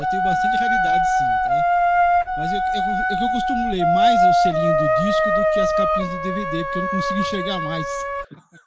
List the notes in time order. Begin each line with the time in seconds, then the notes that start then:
0.00 F#5
1.48 F5
2.24 F#5
3.77 F5
4.52 D#5
5.99 C#5